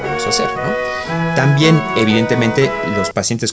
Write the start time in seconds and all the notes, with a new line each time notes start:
0.00 F#4 C#5 F#5
0.07 A#3
0.55 B3 B4 D#5
1.05 E3 E4 G#5
1.59 A3 C#5 F#5
1.83 F#3
2.09 B3 D#4 B4
2.31 A3
2.60 G#3 E4 E5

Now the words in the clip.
vamos a hacer, ¿no? También, evidentemente, los pacientes